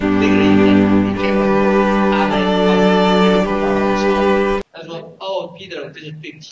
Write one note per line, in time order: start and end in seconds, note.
0.00 1.13 G2
0.00 1.12 B3
0.00 1.15 D4
0.00 1.16 G4
1.12 2.32 G3
1.12 4.58 D4
1.12 2.29 G4
1.12 2.31 B4
2.29 3.46 F#3
2.29 3.43 A4
2.29 3.45 D5
3.43 4.61 G3
3.43 4.58 G4
3.43 4.61 B4